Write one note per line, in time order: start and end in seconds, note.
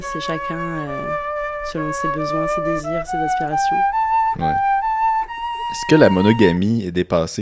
0.01 0.86 C#5
0.86 1.74 D5
1.76 2.17 C#5
2.17 2.82 D5
2.83 3.05 E5
3.05 3.49 F#5
3.51 3.92 G5
3.92 4.36 A5
4.40 4.81 G5
4.81 5.25 A5
5.27 6.57 A#5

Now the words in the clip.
C'est chacun euh, selon ses besoins, ses désirs, ses aspirations. Ouais. Est-ce que la monogamie est dépassée?